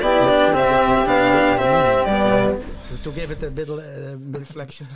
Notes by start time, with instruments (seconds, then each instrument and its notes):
0.00 bassoon B3, cello E4, flute G4, violin D5
0.28 cello D4
0.50 bassoon C4, cello C4, violin E5
1.05 bassoon B3, cello D4, violin F5
1.56 bassoon C4, cello C4, violin E5
2.04 bassoon G3, cello B3, violin D5